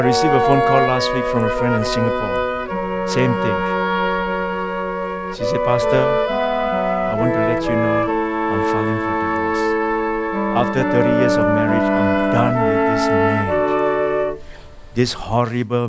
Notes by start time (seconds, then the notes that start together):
0.00 A#3 F#4 C#5 F#5
0.43 F5
0.89 B3 D#5
1.35 B4
1.56 A#4
1.80 B2 B4
2.66 F#3 A#4 C#5
5.38 B3 B4 D5
5.80 A3
6.26 G#3 B3 E5
6.70 F#3
7.15 E3 E4 A4
7.61 G#4 D5
8.04 A3 A4 C#5
10.32 G3
10.75 F#3 D4 D5
11.65 G3 B4 E5
12.54 A3 C#4 A4
13.45 D3 F#4 D5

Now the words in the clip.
received a phone call last week from a friend in Singapore. Same thing. She said, Pastor, I want to let you know I'm filing for divorce. After 30 years of marriage, I'm done with this man, this horrible